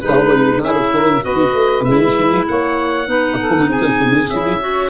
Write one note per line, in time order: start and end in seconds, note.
0.00 0.62 G#3
0.00 0.62 D#4
0.00 0.61 B4
0.00 0.62 B4
0.62 1.23 C#4
0.62 1.21 E4
0.62 0.92 G#4
0.62 1.24 E5
0.94 1.24 A#4
1.21 1.53 B3
1.21 1.82 F#4
1.21 2.46 B4
1.21 1.84 D#5
1.53 1.84 A3
1.84 2.46 G#3
1.84 3.05 E4
1.84 2.45 E5
2.47 3.07 A#3
2.47 3.08 C#5
2.47 3.70 F#5
3.05 3.68 B3
3.05 4.28 D#4
3.05 3.38 B4
3.39 3.68 A4
3.68 4.29 C4
3.68 4.60 G#4
3.68 4.29 G#5
4.29 4.89 C#4
4.29 4.60 E4
4.29 4.89 E5
4.60 4.89 F#4
4.60 4.89 C#5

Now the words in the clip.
sa hovorí národ slovenský a menšiny, a spomenuté sú menšiny,